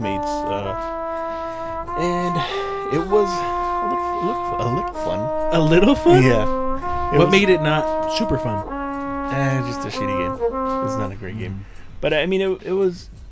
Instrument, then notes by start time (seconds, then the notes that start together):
trombone
0.00 D4
0.64 E4
1.86 F4
2.50 G4
3.08 F4
4.93 D#4
6.21 C4
6.80 F4
7.41 D#4
8.68 C#4
9.93 C4
10.38 A#3
10.49 C4